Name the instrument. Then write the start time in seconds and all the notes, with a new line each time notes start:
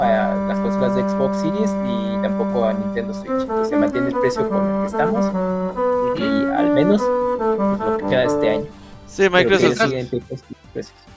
bassoon
0.00 G3
3.25 C4
3.47 A3
3.70 D4
3.91 C#4
4.12 B3
4.35 A3
4.49 G3
4.91 A3
5.13 G3
5.32 F#3
5.74 B3
6.18 C#4
6.55 D4
6.97 B3
7.38 A3
7.57 G3
7.78 A3
8.00 G2
8.22 D3